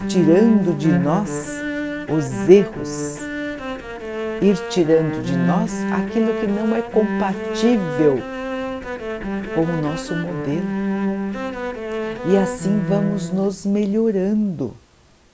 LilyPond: \new Staff \with { instrumentName = "cello" } { \time 4/4 \tempo 4 = 143 g2 f8 e8 d8 d'8~ | d'4 ais8 g8 a8 d4 d'8~ | d'8 c'8 ais8 a4 ais4 dis8~ | dis8 f4 g4 a4 ais8~ |
ais8 g4 a4 b4 c'8~ | c'4 b8 a8 g8 a8 b8 c'8 | d'8 d8 g2 c'8 b8 | a4 b4 e2 | }